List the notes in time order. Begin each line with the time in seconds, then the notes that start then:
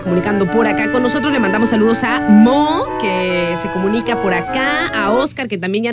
0.00 C#4 E4 A4 E5
0.23 F#5
0.32 G5
0.43 D4 F#5
0.82 A5
1.22 C#4 E4
1.83 G5
2.02 D4 F#5
2.64 G5
2.82 D#4 F#4 B4 A5
3.25 E4 G#5
4.03 A#3 C#5 F#5
4.46 C4 D#4 G#4
4.86 C#4 E4 E5
5.04 F#4 A#4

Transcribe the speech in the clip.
comunicando por acá con nosotros. Le mandamos saludos a Mo, que se comunica por acá, a Oscar, que también ya